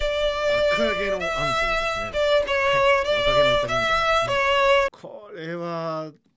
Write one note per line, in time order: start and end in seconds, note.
0.00 1.19 D5
1.19 2.11 E5
2.13 2.43 D5
2.47 3.04 C#5
3.04 3.65 D5
3.68 4.27 E5
4.27 4.88 C#5